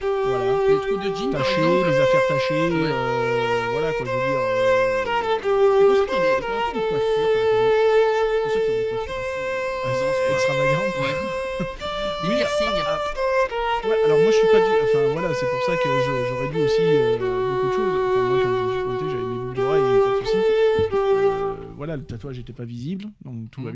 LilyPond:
\new Staff \with { instrumentName = "violin" } { \time 4/4 \tempo 4 = 89 g'2 c''2 | ais'2 c''4. ais'16 a'16 | g'4 c''8 ais'8 a'2~ | a'4. c''2~ c''8~ |
c''4. d''2 c''8 | ais'8 a'2 b'4.~ | b'8 a'4 fis'2~ fis'8~ | fis'4 g'4 a'4 g'4 | }